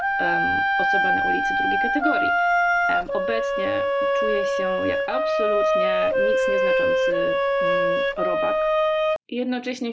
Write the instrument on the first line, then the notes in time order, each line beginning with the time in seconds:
clarinet
0.00 G5
2.00 F5
3.07 C#5
5.09 D#5
6.11 C5
7.12 C#5
8.16 D#5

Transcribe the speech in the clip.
um, osoba na ulicy drugiej kategorii. Obecnie czuję się jak absolutnie nic nieznaczący mm, robak. Jednocześnie